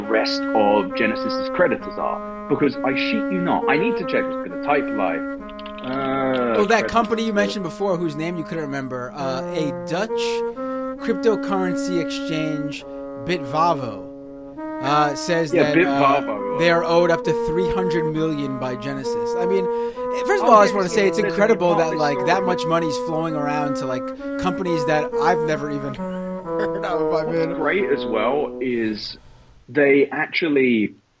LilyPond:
\new Staff \with { instrumentName = "bassoon" } { \time 4/4 \tempo 4 = 67 cis'4 c'4 gis4 cis'4 | ais8 c'8 cis'4 gis2~ | gis2~ gis16 f4 ais8 c'16~ | c'16 cis'2 cis4.~ cis16~ |
cis16 dis'4 cis'4 b4 ais8.~ | ais16 gis4 ais4 b4 e8.~ | e16 b4.~ b16 c'4 cis'8 b8 | ais8 gis8 fis8 e8 dis8 cis8 b,4 | }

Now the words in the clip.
rest of Genesis's creditors are because I sheet you not. I need to check. I'm going to type live. Uh, Oh, that company you mentioned before, whose name you couldn't remember, uh, a Dutch cryptocurrency exchange, Bitvavo, uh, says Yeah, that uh, they are owed up to three hundred million by Genesis. I mean, first of Oh, all, I just yes, want to say yes, it's there's a good incredible that like story that that- much money's flowing around to like companies that I've never even heard of. I What's mean, great as well is they actually